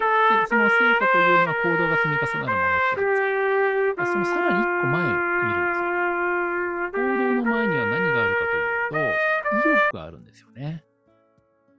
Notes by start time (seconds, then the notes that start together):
0.00 A4
0.50 A#4
1.00 C5
1.46 A#4
2.46 C5
2.96 G4
3.97 F4
6.93 G4
7.45 A#4
8.93 D#5
9.44 D5